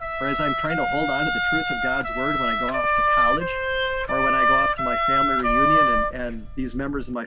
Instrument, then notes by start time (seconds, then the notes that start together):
oboe
0.00 E5
0.68 F5
2.03 E5
2.72 D5
3.39 C5
4.08 D5
4.77 E5
5.43 D5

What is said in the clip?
or as I'm trying to hold on to the truth of God's word when I go off to college, or when I go off to my family reunion and, and these members of my